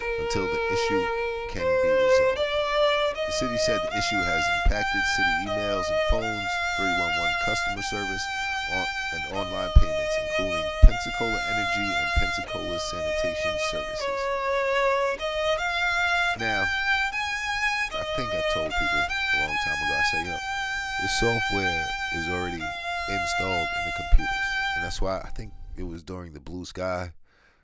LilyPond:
\new Staff \with { instrumentName = "violin" } { \time 4/4 \tempo 4 = 77 ais'2 c''4 d''4 | dis''4 f''4 g''4 dis''4 | f''2 g''2 | dis''2 f''2 |
dis''2 cis''4. dis''8 | f''4 g''4 gis''4 dis''4 | f''8 g''8 gis''4 g''2~ | g''4 f''2 g''4 | }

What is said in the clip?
until the issue can be resolved. The city said the issue has impacted city emails and phones, 311 customer service, and online payments, including Pensacola Energy and Pensacola Sanitation Services. Now, I think I told people a long time ago. I say, yo, this software is already installed in the computers, and that's why I think it was during the Blue Sky